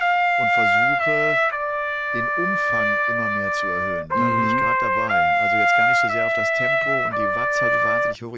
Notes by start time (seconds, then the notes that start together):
0.00 F5
1.00 E5
1.51 D5
4.10 C5
5.08 F5
6.09 E5
7.12 D5